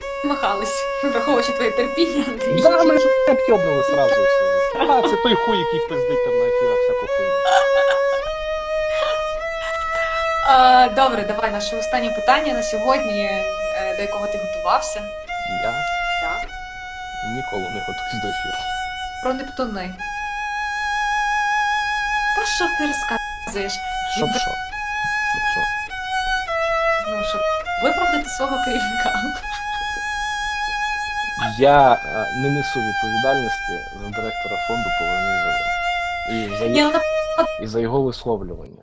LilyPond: \new Staff \with { instrumentName = "violin" } { \time 4/4 \tempo 4 = 51 cis''2 c''4 cis''4 | ais'4 b'4 cis''4 dis''4 | e''4 dis''2.~ | dis''4 f''4 fis''2~ |
fis''4 gis''2. | fis''4 gis''4 fis''8 e''8 dis''8 f''8 | fis''4 gis''2 g''4~ | g''4 f''2 dis''4 | }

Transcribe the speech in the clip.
Махались, враховуючи твоє терпіння, Андрій. Да, ми об'єбнули сразу і все. А, це той хуй, який пиздить там на ефірах всяку хуйню. Добре, давай наше останнє питання на сьогодні, е, до якого ти готувався. Я? Так. Ніколи не готуюсь до ефіру. Про Нептуни. Та що ти розказуєш? Щоб що? Щоб що? Ну, щоб виправдати свого керівника. Я е, не несу відповідальності за директора фонду «Повернись живим. І за, ну, і за його висловлювання.